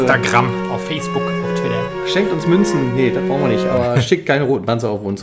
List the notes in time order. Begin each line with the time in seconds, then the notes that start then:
0.00 F#3 F#4 A#4 C#5
0.95 F3 G#4 C#5
1.42 B4
1.90 A#3 F#4 A#4
2.37 G#3 F4
2.84 F#3 F#4
3.34 C5 D#5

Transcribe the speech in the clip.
Instagram, auf Facebook, auf Twitter. Schenkt uns Münzen, nee, das brauchen wir nicht, aber schickt keine roten Panzer auf uns